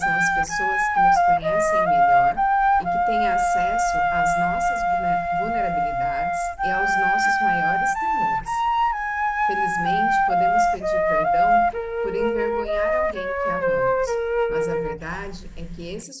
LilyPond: \new Staff \with { instrumentName = "flute" } { \time 4/4 \tempo 4 = 128 g''4 gis''4 g''8 f''8 dis''4 | f''4 g''4 f''2~ | f''1~ | f''2 g''2~ |
g''4 a''4 ais''4 gis''4~ | gis''4 g''4 f''4 dis''4 | f''4 ais'2 dis''4 | cis''4 c''4 ais'2 | }